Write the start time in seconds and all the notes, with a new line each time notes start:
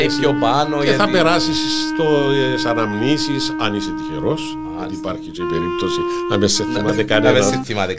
0.00 D4
0.59 D#4
5.37 F4
6.51 D#4
7.07 D4
7.36 C4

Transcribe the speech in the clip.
υπόθεση πιο πάνω, Και θα γιατί- περάσεις στο ε, αναμνήσεις, αν είσαι τυχερός, γιατί υπάρχει και η περίπτωση να με σε θυμάται Να με κανένας. σε θυμάται Ναι.